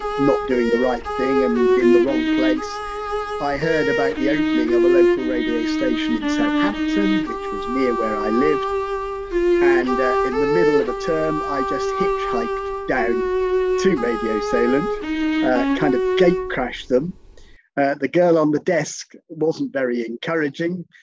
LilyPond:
\new Staff \with { instrumentName = "viola" } { \time 4/4 \tempo 4 = 116 gis'4 ais'4 gis'4 fis'8 f'8 | dis'4 gis'2 ais'4 | dis'4 f'4 dis'2 | d'4 dis'4 g'2~ |
g'2 f'4 g'4 | a'4 g'2.~ | g'4 fis'2 gis'4~ | gis'4 dis'4 cis'8 fis'4. | }